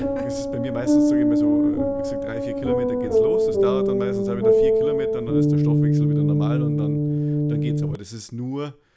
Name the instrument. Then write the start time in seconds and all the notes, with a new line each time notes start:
tuba
0.00 C#4
0.84 D4
1.76 C#4
2.65 B3
3.09 A3
3.53 G3
4.41 A3
5.27 D3